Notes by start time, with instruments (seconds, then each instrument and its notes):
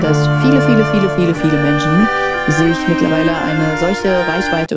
0.00 double bass D3, cello A3, oboe F4, violin D5
1.32 double bass A#3, cello D4, oboe D5, violin G5
2.01 double bass B3, cello G4
2.33 cello F4
2.67 double bass C4, cello D#4, oboe C5
3.33 double bass D4, cello F4, violin F5
3.68 oboe A#4
4.02 double bass D#4, violin G5
4.37 double bass D4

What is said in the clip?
dass viele, viele, viele, viele, viele Menschen sich mittlerweile eine solche Reichweite